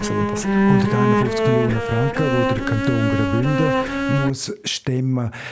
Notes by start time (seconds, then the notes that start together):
0.00 G#3
0.43 G3
0.85 G#3
1.26 A3
1.73 A#3
2.14 C4
2.58 C#4
3.43 C4
3.87 C#4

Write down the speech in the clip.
besonders. 151 Millionen Franken, wo der Kanton Graubünden muss stemmen.